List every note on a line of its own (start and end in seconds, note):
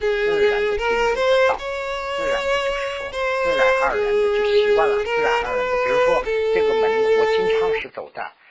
0.00 0.78 G#4
0.78 1.15 A#4
1.15 1.54 C5
1.58 3.12 C#5
3.12 3.90 C5
3.92 5.05 G#4
5.05 5.44 A#4
5.45 6.23 B4
6.24 7.80 A4